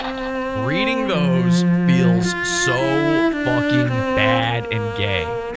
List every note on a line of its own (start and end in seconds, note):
0.00 1.11 C4
1.12 2.23 F3
2.24 2.78 F4
2.78 3.32 E4
3.32 3.87 D4
3.88 4.43 C4
4.43 5.54 A#3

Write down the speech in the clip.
reading those feels so fucking bad and gay.